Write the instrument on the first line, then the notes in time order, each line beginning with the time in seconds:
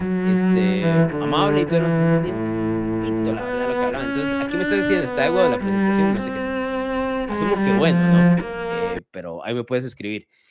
cello
0.00 F#3
0.81 E3
1.11 D3
1.69 E3
2.26 A2
3.38 B3
3.95 C#4
4.49 D4
5.03 B3
5.60 G3
6.17 C4
7.28 G#3
7.56 G3
7.81 F3
8.40 A#3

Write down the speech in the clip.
este, amable y todo pero no entendía un pito, la verdad, lo que hablaban. Entonces, aquí me estás diciendo, está de la presentación, no sé qué significa eso. Asumo que bueno, ¿no? Eh, pero ahí me puedes escribir.